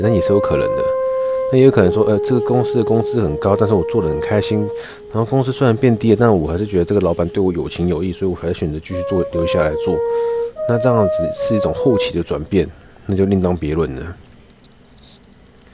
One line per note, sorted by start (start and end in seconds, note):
0.00 1.58 C5
1.58 3.20 G#4
3.25 4.86 A#4
4.86 8.89 G#4
8.89 9.30 C#5
9.32 9.70 C5
9.70 10.51 A#4
10.56 11.36 D#5
11.36 11.75 C#5
11.75 12.15 B4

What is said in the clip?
那也是有可能的。那也有可能说，呃，这个公司的工资很高，但是我做的很开心。然后公司虽然变低了，但我还是觉得这个老板对我有情有义，所以我还是选择继续做，留下来做。那这样子是一种后期的转变，那就另当别论了。